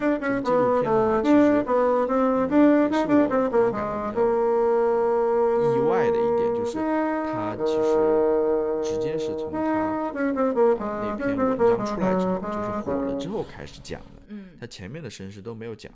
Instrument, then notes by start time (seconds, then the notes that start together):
bassoon
0.00 D4
0.20 C#4
0.43 B3
0.84 A3
1.22 D4
1.66 B3
2.07 C4
2.49 D4
2.90 D#4
3.07 D4
3.29 C4
3.51 A#3
3.71 G#3
4.14 A#3
6.72 D#4
7.57 D#3
9.51 D#4
10.13 C#4
10.34 C4
10.54 A#3
10.79 G#3
11.18 C#4
11.36 C4
11.58 A#3
11.77 G#3
11.99 F#3
12.41 G#3
12.84 C#3